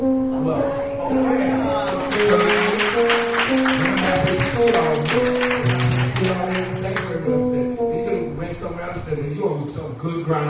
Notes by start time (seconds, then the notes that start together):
0.00 C4
0.55 C#4
1.09 C4
1.63 C#4
2.13 G#3
2.93 A#3
3.48 C4
4.04 C#4
4.55 A#3
5.11 B3
5.63 B2
6.18 F#3
7.25 B3
7.77 A#3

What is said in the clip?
Well, okay. Sister Rosemary, we're happy to see you all here. We're happy to see you all here in the sanctuary with us today. You could have went somewhere else today, you're on some good ground.